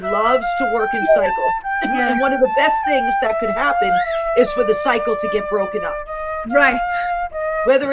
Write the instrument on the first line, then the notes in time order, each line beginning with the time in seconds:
flute
0.02 E5
0.40 F5
0.79 G5
1.21 A5
1.63 G5
2.43 A5
2.83 G5
3.23 E5
3.64 F5
4.04 E5
4.45 D5
6.05 D#5
6.49 F5
7.31 D#5